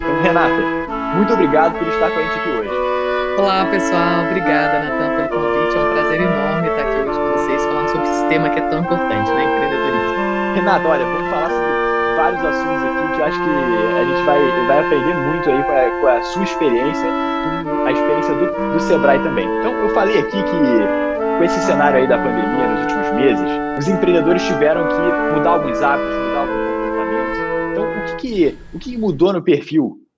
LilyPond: <<
  \new Staff \with { instrumentName = "flute" } { \time 4/4 \tempo 4 = 68 b'4 a'4 e''4 d''4 | e''4 f''8 e''8 d''4 e''4 | d''4 f''4 g''4 a''4~ | a''4 g''2 a''4~ |
a''4. g''8 a''2 | d''2 cis''4 d''4 | e''4 fis''2 e''4 | d''2 c''4 b'4 | }
  \new Staff \with { instrumentName = "oboe" } { \time 4/4 gis'4 e'4 cis''4 b'4 | a'2 d''4. cis''8 | a'2 c''2~ | c''8 d''16 e''16 d''4 c''2~ |
c''2. e''4 | a'4 ais'4 a'4. gis'8 | a'2.~ a'8 g'8 | fis'4 b'4. a'4 gis'8 | }
  \new Staff \with { instrumentName = "clarinet" } { \time 4/4 e'4 cis'4 a'4 fis'4 | e'4 d'8 e'8 f'4 ais'8 a'16 g'16 | f'2 e'4 f'4~ | f'2 e'4 f'4~ |
f'2. e'4 | f'4 e'2 d'4 | cis'4 d'2 cis'4 | d'4 e'2. | }
  \new Staff \with { instrumentName = "bassoon" } { \time 4/4 e4 a2 b4 | cis'4 d'8 c'8 ais8 a8 g8 a8 | d4 d'4 c'8 ais8 a8 g8 | f4 ais4 c'4 f4~ |
f4 f'4. e'8 cis'4 | d'4 g4 a4 b4 | a8 g8 fis8 e8 d4 a4 | b8 a8 gis4 a4 e4 | }
>>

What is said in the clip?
Então, Renata, muito obrigado por estar com a gente aqui hoje. Olá, pessoal. Obrigada, Natan, pelo convite. É um prazer enorme estar aqui hoje com vocês, falando sobre esse tema que é tão importante, né? Empreendedorismo. Renata, olha, vamos falar sobre vários assuntos aqui que eu acho que a gente vai, vai aprender muito aí com a, com a sua experiência, com a experiência do, do Sebrae também. Então, eu falei aqui que com esse cenário aí da pandemia nos últimos meses, os empreendedores tiveram que mudar alguns hábitos, mudar algum comportamento. Então, o que, que, o que mudou no perfil